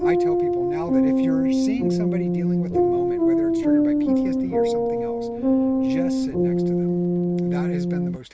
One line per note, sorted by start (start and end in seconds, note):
0.00 0.88 F4
0.88 1.79 C4
1.80 2.71 F3
2.74 3.17 F4
3.17 3.62 E4
3.62 4.05 D4
4.05 4.50 C4
4.51 5.41 A#3
5.41 6.32 C4
6.33 8.15 F3